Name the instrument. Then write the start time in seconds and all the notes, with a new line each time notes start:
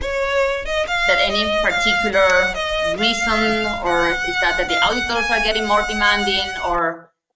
violin
0.01 C#5
0.65 D#5
0.87 F5
1.29 D#5
1.69 F5
2.12 F#5
2.54 D#5
2.97 F5
3.86 F#5
4.68 F5
4.90 F#5
5.15 G#5
5.50 F#5